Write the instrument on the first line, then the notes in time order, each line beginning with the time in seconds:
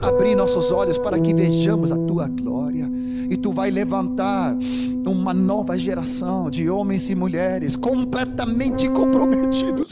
tuba
0.02 B3
1.11 E3
2.18 B3
8.71 C4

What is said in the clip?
abrir nossos olhos para que vejamos a tua glória, e tu vai levantar uma nova geração de homens e mulheres completamente comprometidos